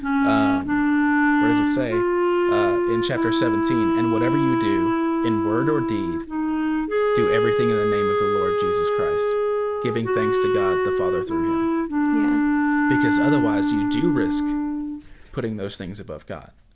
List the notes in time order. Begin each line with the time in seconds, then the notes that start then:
0.00 C#4
0.64 D4
1.88 F4
3.12 E4
6.26 D#4
6.88 G#4
10.03 F#4
11.26 E4
11.88 D4